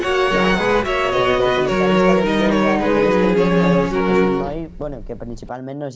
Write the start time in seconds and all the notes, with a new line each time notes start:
0.00 A#3 F#4 C#5 F#5
0.30 F#3 A#4
0.57 G#3 G#4 B4
0.82 A#3 F#4 C#5 E5
1.11 B3 D#5
1.40 B4
1.66 F#3 A#4 C#5
2.23 G3 D#4 D#5
2.50 C#5
2.78 G#3 G#4 B4
3.06 F#3
3.33 F3 C#4 C#5
3.89 F#3 F#4 A#4